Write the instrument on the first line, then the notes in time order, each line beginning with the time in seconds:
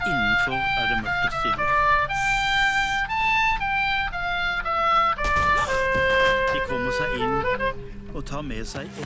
oboe
0.00 F5
0.50 G5
1.04 F5
1.31 E5
1.57 D5
2.08 G5
3.08 A5
3.59 G5
4.12 F5
4.64 E5
5.17 D5
5.67 C5
6.68 B4
7.19 A4
7.44 B4
7.59 C5